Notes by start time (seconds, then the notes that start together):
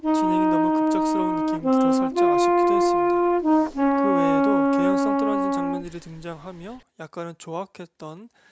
0.00 D#4
1.60 C4
2.11 F4
3.41 D#4
3.72 C#4